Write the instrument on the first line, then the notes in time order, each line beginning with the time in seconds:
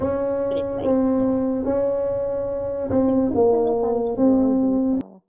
tuba
0.00 C#4
0.83 C4
1.64 C#4
2.89 C4
3.34 A#3
4.17 C4